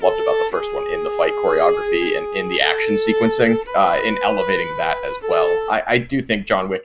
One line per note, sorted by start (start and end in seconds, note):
0.00 0.52 A4
0.53 2.60 G#4
2.61 3.65 A4
3.65 5.21 B4
5.21 5.72 A4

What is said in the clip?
loved about the first one in the fight choreography and in the action sequencing, uh, in elevating that as well. I, I do think John Wick